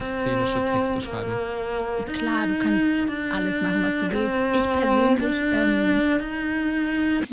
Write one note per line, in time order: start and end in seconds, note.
0.00 1.03 C4
1.03 2.07 A#3
2.07 3.08 D#4
3.08 4.11 D4
4.13 5.17 C4
5.20 6.20 D4
6.20 7.23 D#4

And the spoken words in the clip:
szenische Texte schreiben? Klar, du kannst alles machen, was du willst. Ich persönlich ähm, es